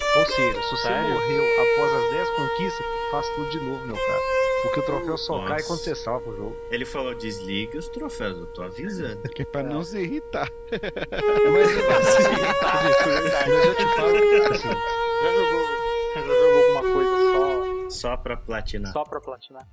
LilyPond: \new Staff \with { instrumentName = "violin" } { \time 4/4 \tempo 4 = 107 d''8 c''8 ais'2.~ | ais'2. c''4~ | c''4 ais'2.~ | ais'1~ |
ais'1 | gis'4 c''4 cis''2 | b'8 ais'8 gis'4 ais'2~ | ais'4 b'4 fis'2 | }